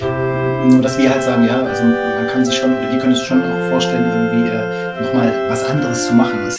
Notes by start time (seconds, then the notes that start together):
0.00 C3 E4 G4 C5
0.81 C4 G4 C5 E5
1.64 B3 D5 G5
2.45 C4 C5 E5
3.28 F3 A4 F5
4.90 C4 G4 E5
5.74 D4 F4 F5
6.16 B4